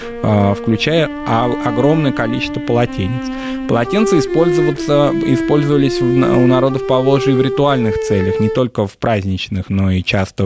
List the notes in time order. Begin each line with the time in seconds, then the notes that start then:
0.00 A#3
0.95 D4
2.85 C4
3.84 G4
4.26 F4
4.77 E4
5.71 F4
6.68 G4
7.65 A4